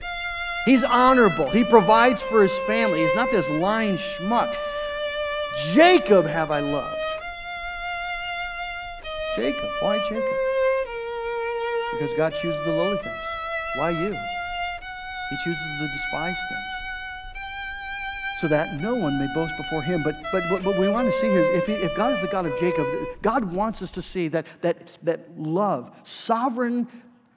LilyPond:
\new Staff \with { instrumentName = "violin" } { \time 4/4 \tempo 4 = 83 f''4 e''4 d''4 c''4~ | c''4 d''2.~ | d''4 dis''4 f''2~ | f''8 dis''8 d''4 c''4 ais'4~ |
ais'4 d''4 e''4. f''8~ | f''8 fis''2.~ fis''8 | g''2 fis''2 | e''8 d''8 c''4 d''4 b'4 | }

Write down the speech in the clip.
He's honorable, he provides for his family, he's not this lying schmuck. Jacob have I loved. Jacob. Why Jacob? Because God chooses the lowly things. Why you? He chooses the despised things so that no one may boast before him. But, but what we want to see here is if, he, if God is the God of Jacob, God wants us to see that, that, that love, sovereign,